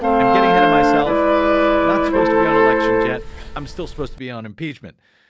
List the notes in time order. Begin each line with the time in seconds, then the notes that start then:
0.00 A3 C4 C5 F5
0.53 D4
1.05 G#3 E4 B4 D5
2.11 A3 A4 C5